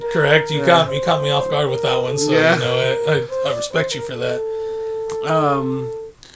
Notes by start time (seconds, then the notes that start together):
0.00 A#4
0.85 C5
1.65 A#4
2.06 A4
2.48 A#4
3.29 C5
3.49 D5
3.70 C5
3.91 A#4
4.12 A4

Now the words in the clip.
Correct. You Yeah. caught you caught me off guard with that one, so Yeah. you know I, I I respect you for that. Um,